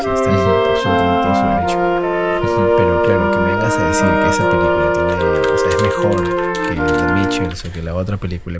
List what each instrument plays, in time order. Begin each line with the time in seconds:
0.00 bassoon C4, clarinet G4, oboe C5, flute E5
0.44 bassoon A#3
0.80 bassoon A3, clarinet C4, flute F5
1.22 bassoon G3
1.61 bassoon F3, clarinet F4, oboe A#4
2.01 oboe A4, flute D#5
2.40 bassoon A#3, oboe A#4, flute D5
3.16 bassoon G3
3.55 bassoon G#3, clarinet D#4, flute D#5
3.97 bassoon G3
4.36 bassoon F3, clarinet F4, flute D5
5.16 bassoon D#3, clarinet G4, flute C5
5.95 bassoon F3, clarinet F4
6.36 oboe A4
6.53 clarinet D#4
6.72 bassoon A#2, clarinet D4, oboe F4, flute A#4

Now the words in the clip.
sea, están en absolutamente todo su derecho. Pero claro, que me vengas a decir que esa película tiene, o sea, es mejor que The Mitchells o que la otra película